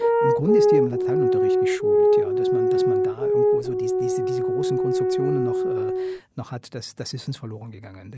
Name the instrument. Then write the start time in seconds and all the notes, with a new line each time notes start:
horn
0.00 A#4
0.44 G#4
0.91 F#4
1.79 G#4
2.23 F#4
3.17 G#4
3.64 F#4